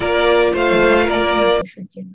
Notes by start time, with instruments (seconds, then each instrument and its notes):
0.00 cello A#3, viola F4, violin A#4 D5
0.53 cello A3, violin C5 F5
1.04 cello A#3, violin A#4 D5